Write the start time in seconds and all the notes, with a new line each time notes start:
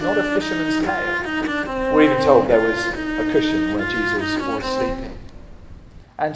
0.00 D4
0.40 D#4
0.86 F4
1.24 D#4
1.46 D4
1.66 C4
2.52 F4
2.95 D#4
3.79 F4
4.20 D#4
4.40 C#4
4.61 C4